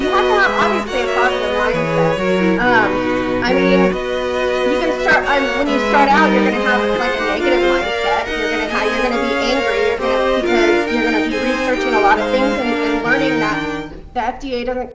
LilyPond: <<
  \new Staff \with { instrumentName = "violin" } { \time 4/4 \tempo 4 = 138 dis''4 e''4 fis''8 e''8 dis''4 | cis''2 b'2 | cis''4 dis''2~ dis''8 e''8 | fis''4 e''4 dis''2 |
fis''4 f''2 fis''4 | gis''4 f''2 dis''4 | f''4 g''4 gis''4 g''4 | f''2 g''2 | }
  \new Staff \with { instrumentName = "violin" } { \time 4/4 b'2 cis''4. b'8~ | b'4 ais'4 fis'2 | ais'4 b'2. | cis''4 b'4 ais'4 c''4~ |
c''4 ais'8 c''8 d''4 dis''4~ | dis''4 cis''2 c''4 | ais'2 c''4 g'4 | c''4 ais'2. | }
  \new Staff \with { instrumentName = "viola" } { \time 4/4 fis'4 gis'4 fis'4. gis'16 a'16 | gis'4 fis'8 e'8 dis'2 | fis'1~ | fis'4 b8 cis'8 dis'4 gis'4~ |
gis'8 g'8 f'4 ais'2 | gis'2 ais'4 g'4 | f'4 dis'2.~ | dis'4 d'4 dis'4 d'4 | }
  \new Staff \with { instrumentName = "cello" } { \time 4/4 b4 gis4 ais4 b4 | e4 fis4 b,2 | fis4 b2. | ais4 gis4 g4 gis4 |
f'8 dis'8 d'8 c'8 ais4 dis'4 | c'4 cis'4 ais4 c'4 | d'4 dis'4 c'4 ais4 | gis4 ais4 dis2 | }
>>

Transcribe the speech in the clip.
you have to have obviously a positive mindset. Um, i mean you can start um, when you start out you're going to have like a negative mindset. You're going to have you're going to be angry. You're going to because you're going to be researching a lot of things and, and learning that the fda doesn't